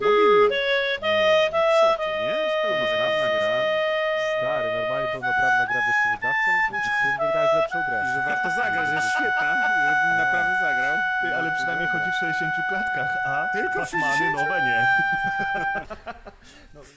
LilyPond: \new Staff \with { instrumentName = "clarinet" } { \time 4/4 \tempo 4 = 121 gis'4 cis''4 dis''4 e''4 | dis''1~ | dis''2~ dis''8 fis''4 gis''8~ | gis''8 a''4 gis''4 e''4 fis''8~ |
fis''1~ | fis''1~ | fis''1 | a''4 g''2. | }